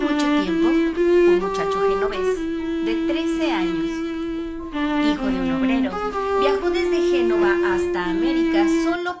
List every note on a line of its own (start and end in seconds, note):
0.00 0.46 D4
0.46 0.93 E4
0.96 1.40 F4
1.40 2.11 G4
2.13 2.35 F#4
2.35 4.71 E4
4.72 5.17 D4
5.17 5.88 C4
5.91 6.12 G#4
6.12 6.59 G4
6.62 8.04 F4
8.04 8.96 E4